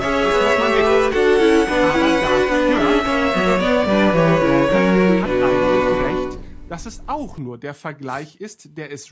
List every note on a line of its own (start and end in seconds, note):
0.00 0.30 C#4
0.00 0.57 G#4
0.00 0.83 C#5
0.00 1.10 E5
0.31 0.56 B3
0.56 1.11 A3
0.56 1.12 G4
0.85 1.12 B4
1.11 1.39 D4
1.11 1.39 F#4
1.11 1.67 A4
1.11 2.76 F#5
1.39 1.67 C#4
1.39 1.67 E4
1.67 1.95 B3
1.67 1.92 D4
1.67 2.77 B4
1.92 2.22 C#4
1.92 2.20 E4
2.24 2.47 D4
2.24 2.49 F#4
2.47 2.75 B3
2.47 3.03 D4
2.76 3.05 C#4
2.76 3.04 G#4
2.76 3.58 E5
3.03 3.34 A#3
3.03 3.31 C#4
3.03 3.87 C#5
3.32 3.60 F#3
3.32 3.45 B3
3.45 3.58 A#3
3.59 3.86 B3
3.59 4.15 D5
3.86 4.13 G3
3.86 4.14 D4
3.86 4.69 B4
4.13 4.40 E3
4.13 4.41 G4
4.13 5.24 C#5
4.40 4.68 C#3
4.40 4.69 E4
4.69 5.23 F#3
4.69 4.95 C#4
4.69 5.24 A#4
4.95 5.08 F#4
5.08 5.21 E4
5.23 6.33 B2
5.23 6.35 D4
5.23 6.38 F#4
5.23 6.34 B4